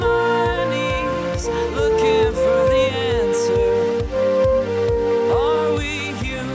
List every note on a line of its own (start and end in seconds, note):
0.01 0.54 A#4
0.54 1.42 C5
1.44 1.73 A#4
1.75 2.33 A4
2.33 2.91 C5
2.92 4.08 A#4
4.09 4.65 C5
4.65 5.81 A#4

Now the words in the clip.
my knees looking for the answer.